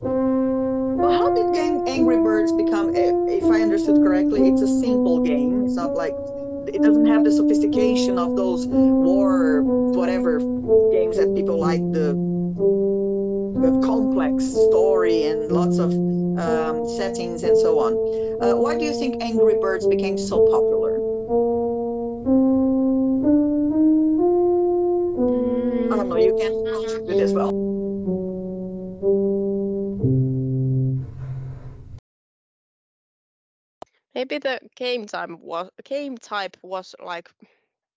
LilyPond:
\new Staff \with { instrumentName = "tuba" } { \time 4/4 \tempo 4 = 62 c'4 f'4 e'4 f'8 e'8 | d'8 c'8 b4 cis'4 d'4 | b4 c'4 b4 a8 g8 | f4 g4 c'4 a4 |
f4 ais4 a4 ais4 | a8 g8 a4 ais4 c'4 | d'8 dis'8 f'4 b4 a4 | g4 fis4 g4 c4 | }